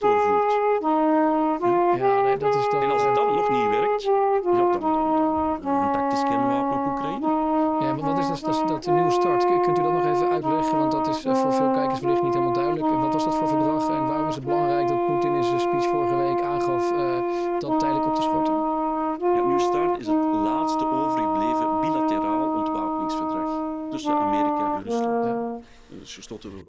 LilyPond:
\new Staff \with { instrumentName = "saxophone" } { \time 4/4 \tempo 4 = 75 gis'4 dis'4 f'8 g'8 gis'4~ | gis'4 g'8 f'8 dis'4 cis'4~ | cis'4 dis'4 cis'8 dis'8 f'4~ | f'4 dis'4 c'4 f'4 |
dis'2 f'2~ | f'2 dis'2 | f'4 dis'2.~ | dis'2 d'4 ais4 | }